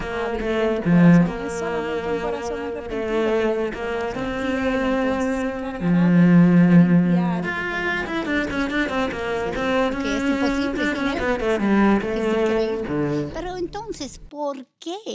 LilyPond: \new Staff \with { instrumentName = "cello" } { \time 4/4 \tempo 4 = 145 ais4 a4 f4 ais4~ | ais2. a4~ | a4 ais4 c'2~ | c'2 f2~ |
f2 f'4. e'8 | d'8 cis'8 d'8 c'8 ais4 c'4 | cis'2 d'8 cis'8 b8 a8 | g4 a2 d4 | }